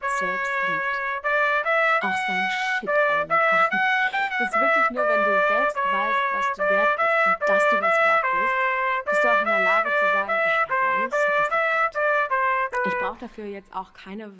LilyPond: \new Staff \with { instrumentName = "trumpet" } { \time 4/4 \tempo 4 = 146 cis''2. d''4 | e''4 fis''2 d''4 | e''4 fis''4 g''8 fis''8 e''4 | d''2 cis''2 |
d''4 e''4 d''4 e''4 | c''2 d''4 e''4 | d''4 e''4 c''4 d''4 | e''4 d''4 c''4 b'4 | }